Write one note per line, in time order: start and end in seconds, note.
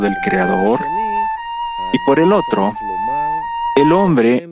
0.00 0.68 G5
0.72 1.36 A5
1.36 2.72 A#5
2.73 3.40 A5
3.40 4.08 A#5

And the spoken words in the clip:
del Creador y por el otro, el hombre